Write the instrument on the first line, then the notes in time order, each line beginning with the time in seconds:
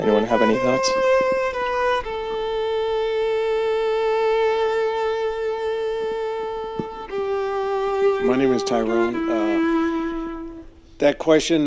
violin
0.00 A4
0.29 B4
0.53 C5
1.53 B4
2.04 A4
7.09 G4
8.86 F4
9.12 E4